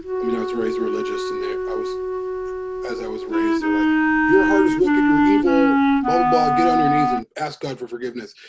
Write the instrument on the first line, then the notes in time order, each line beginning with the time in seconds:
clarinet
0.00 F#4
3.29 E4
3.59 D#4
4.83 D4
5.43 C#4
6.02 B3